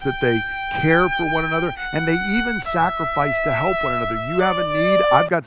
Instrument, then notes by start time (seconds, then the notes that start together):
violin
0.00 G5
1.76 F#5
2.65 E5
4.40 D5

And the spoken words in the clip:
that they care for one another and they even sacrifice to help one another. You have a need, I've got